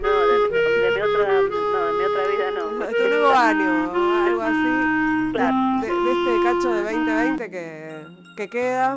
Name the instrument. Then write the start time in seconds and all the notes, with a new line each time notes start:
clarinet
0.02 G#4
0.50 A#4
1.00 G#4
1.25 G4
1.49 G#4
2.90 A#4
3.38 D#4
3.90 F4
4.40 D#4
5.34 C4
5.86 F4
6.89 D#4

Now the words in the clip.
nueva de mi, de mi otra no de mi otra vida no. De tu nuevo año algo así. Claro. de, de, este cacho de 2020 que, que queda.